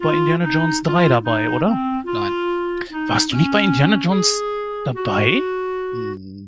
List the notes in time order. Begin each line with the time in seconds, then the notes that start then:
0.00 F4
0.41 D#4
0.84 F4
1.22 D#4
1.64 C4
2.04 F4
2.89 D#4
3.28 C#4
4.08 G#4
4.93 F#4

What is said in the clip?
bei Indiana Jones 3 dabei, oder? Nein. Warst du nicht bei Indiana Jones dabei? Hm,